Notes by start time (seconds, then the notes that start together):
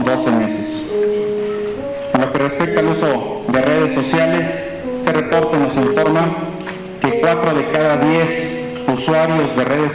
0.00 D#4
0.87 G#3
1.76 C#4
2.64 G#3
3.55 C4
4.42 C#4
4.82 B3
5.29 A#3
5.74 G#3
6.16 F#3
7.07 A#3
7.92 B3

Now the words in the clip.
12 meses. En lo que respecta al uso de redes sociales, este reporte nos informa que 4 de cada 10 usuarios de redes